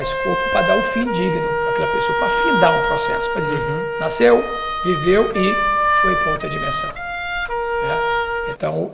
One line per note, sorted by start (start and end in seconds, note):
0.00 1.05 C5
1.05 4.27 A#4
4.29 5.34 D#5
5.34 6.38 D5
6.38 6.92 D#5
6.94 7.48 F5
7.49 8.56 A#4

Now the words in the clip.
esse corpo para dar o fim digno para aquela pessoa, para findar um processo, para dizer, nasceu, viveu e foi para outra dimensão. Né? Então